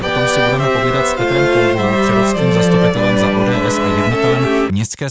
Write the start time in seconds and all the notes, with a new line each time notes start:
0.00 B3 G4 D5 G5
0.55 C4 C5 E5
0.89 B3
1.16 A3 F4 F5
1.77 G3 G4 E5
2.34 F3 A4 D5
2.94 G3 D4 B4
3.51 G#3 E5
4.10 A3 C#4 A4
4.42 G4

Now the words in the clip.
O tom si budeme povídat s Petrem Koubou, přerovským zastupitelem za ODS a jednatelem městské